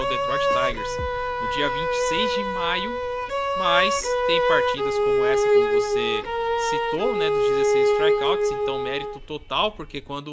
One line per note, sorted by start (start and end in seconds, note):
0.00 0.73 C#5
0.76 3.29 B4
3.29 4.02 C#5
4.03 4.77 B4
4.77 6.23 G#4
6.25 6.98 A#4
6.98 9.17 G#4